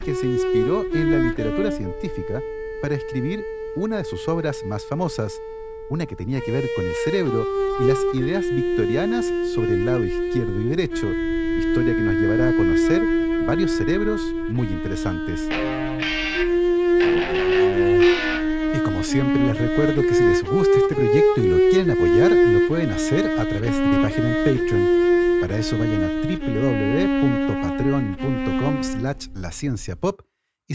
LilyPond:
\new Staff \with { instrumentName = "viola" } { \time 4/4 \tempo 4 = 66 fis'4 e'8 d'8 a'2~ | a'2. ais'4 | g'4 f'2. | e'1 |
dis'2 f'4 fis'8 f'8 | dis'4 cis'8 dis'8 f'8 g'8 gis'8 fis'8 | f'4 dis'4 cis'8 dis'8 f'4 | dis'4 cis'2 c'4 | }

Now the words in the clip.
que se inspiró en la literatura científica para escribir una de sus obras más famosas, una que tenía que ver con el cerebro y las ideas victorianas sobre el lado izquierdo y derecho, historia que nos llevará a conocer varios cerebros muy interesantes. Y como siempre les recuerdo que si les gusta este proyecto y lo quieren apoyar, lo pueden hacer a través de mi página en Patreon. Para eso vayan a www.patreon.com slash la y